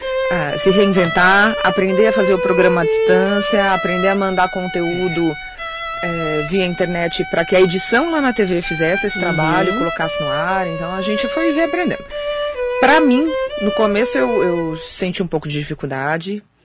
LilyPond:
\new Staff \with { instrumentName = "violin" } { \time 4/4 \tempo 4 = 129 c''4 d''4 e''4 d''4 | c''4 b'4 a'4 d''4 | e''4 fis''2. | e''2 fis''2~ |
fis''2~ fis''8 g''4 fis''8~ | fis''8 e''4 d''4 cis''4.~ | cis''2 d''4 b'4~ | b'8 c''8 d''4 b'2 | }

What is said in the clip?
a, se reinventar, aprender a fazer o programa à distância, aprender a mandar conteúdo é. É, via internet para que a edição lá na TV fizesse esse trabalho, uhum. colocasse no ar, então a gente foi reaprendendo. Para mim, no começo eu, eu senti um pouco de dificuldade,